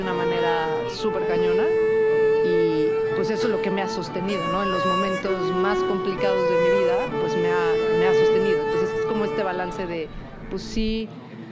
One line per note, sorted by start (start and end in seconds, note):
0.00 0.95 A#4
0.95 4.28 A4
4.28 5.23 C#5
5.26 6.17 F#4
6.17 7.10 B4
7.10 9.95 A4